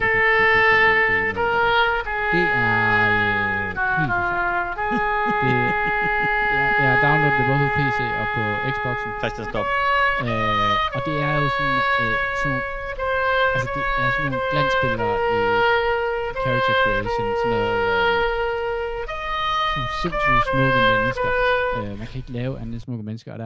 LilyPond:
\new Staff \with { instrumentName = "oboe" } { \time 4/4 \tempo 4 = 88 a'2 ais'4 gis'4~ | gis'4. fis'8 f'4 gis'4~ | gis'1~ | gis'2 cis''4 dis''4 |
cis''2. c''4 | cis''4 c''4 ais'2 | c''4 ais'2. | dis''4. d''8 c''4 b'4 | }